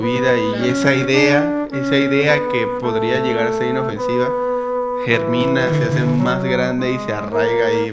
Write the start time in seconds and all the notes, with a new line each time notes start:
0.00 B3
0.58 C#4
1.11 D4
1.71 C#4
2.25 B3
2.82 A3
3.96 B3
5.08 E3
6.17 F#3
6.77 G#3
7.30 A#3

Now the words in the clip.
vida y esa idea, esa idea que podría llegar a ser inofensiva, germina, se hace más grande y se arraiga y